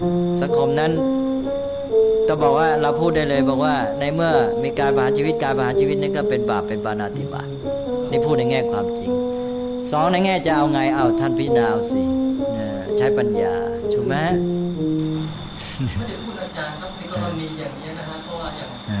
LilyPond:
\new Staff \with { instrumentName = "tuba" } { \time 4/4 \tempo 4 = 126 f4 ais4 c'4 cis'4 | a4 ais2 c'4 | cis'4 ais4 gis4 ais8 gis8 | g4 gis2 cis4 |
cis'8 b8 ais2 b4~ | b4 cis'4 dis'4 e'4 | ais4 c'4 cis'4 gis4 | ais4 gis8 fis8 f4 dis4 | }